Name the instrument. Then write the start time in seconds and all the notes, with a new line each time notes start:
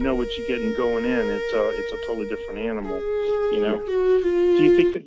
viola
0.00 A#4
2.84 G#4
3.87 F#4
4.22 F4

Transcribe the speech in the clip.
know what you're getting going in, it's uh, it's a totally different animal, you know. Yeah. Do you think that